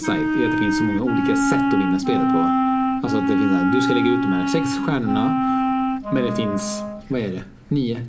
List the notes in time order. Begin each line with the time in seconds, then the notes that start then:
0.00 D#4
1.03 C#4
2.01 C4
3.01 C#4
5.03 C4
6.01 G#3